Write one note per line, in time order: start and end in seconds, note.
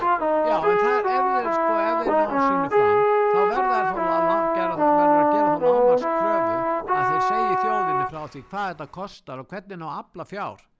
0.00 0.20 F4
0.20 0.61 D#4
0.62 1.04 G#4
1.04 1.44 F#4
1.44 2.06 E4
2.08 2.28 D#4
2.29 2.70 C#4
2.70 3.54 G#4
3.55 3.95 F#4
3.95 4.76 E4
4.76 5.59 D4
5.59 6.00 B3
6.01 6.84 E4
6.87 8.12 F#4